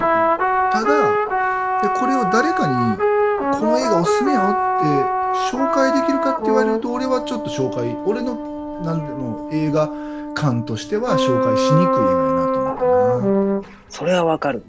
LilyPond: \new Staff \with { instrumentName = "trombone" } { \time 4/4 \tempo 4 = 141 e'4 fis'4 gis'4 fis'4~ | fis'2. gis'4 | cis'8 dis'8 e'8 gis'8 fis'2~ | fis'4 e'2 a4 |
d'1~ | d'1~ | d'2 c'2~ | c'2 b4 g4 | }